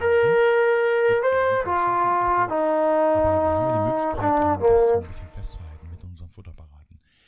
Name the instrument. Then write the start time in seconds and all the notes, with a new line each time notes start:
trombone
0.00 A#4
1.22 C5
1.65 F4
2.49 D#4
4.20 D4
4.59 A#3